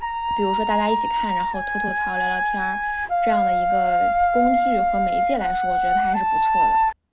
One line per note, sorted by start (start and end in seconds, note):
0.00 1.53 A#5
1.53 3.07 G#5
3.08 5.38 F5
5.38 6.14 F#5
6.14 6.91 A5